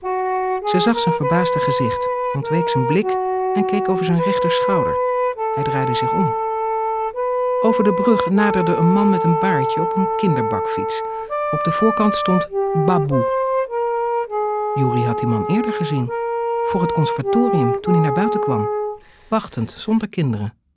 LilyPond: \new Staff \with { instrumentName = "saxophone" } { \time 4/4 \tempo 4 = 101 fis'4 gis'8 ais'8 b'2 | ais'4 fis'2 b'4~ | b'4 a'2. | b'2 a'2~ |
a'2. d''4~ | d''4 g'4 c''4 ais'4 | gis'2. ais'4~ | ais'4 g'4 gis'2 | }